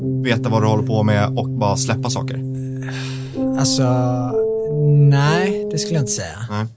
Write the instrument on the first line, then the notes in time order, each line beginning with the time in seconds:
tuba
0.00 C3
3.35 C4
4.29 A3
5.24 G#3